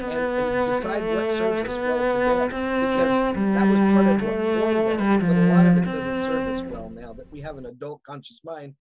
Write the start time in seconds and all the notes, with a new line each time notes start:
0.00 B3
0.82 A3
1.66 B3
2.51 C4
3.35 G3
4.19 A3
4.98 G3
5.20 F3
5.85 C4